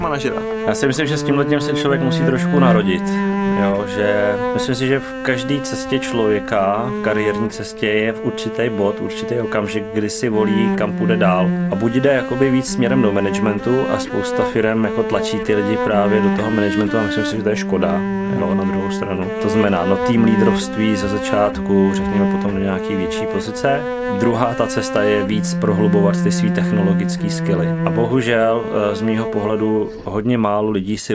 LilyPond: \new Staff \with { instrumentName = "cello" } { \time 4/4 \tempo 4 = 64 a4 d4 e8 f8 g4 | b4 c'2 gis4 | a2. g8 f8~ | f8 c'4 g4 c'8 b8 a8~ |
a8 b8 g8 dis'8 d'8 g4.~ | g8 a8 b8 g8 c'4 g4 | a4 b4 c'4 f4~ | f4 e4 a2 | }